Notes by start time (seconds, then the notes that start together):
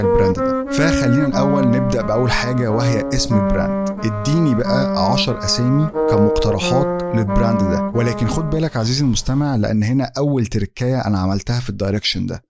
0.00 A#3
0.35 C4
0.64 C#4
1.31 G3
1.99 G#3
2.66 C#3
3.28 G3
3.96 G#3
4.63 G3
5.25 G#3
5.92 D#3
6.59 F3
7.26 G3
7.92 G#3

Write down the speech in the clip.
ال brand ده. فخلينا الأول نبدأ بأول حاجة وهي اسم ال brand اديني بقى 10 أسامي كمقترحات لل brand ده. ولكن خد بالك عزيزي المستمع لأن هنا أول تركاية أنا عملتها في ال direction ده.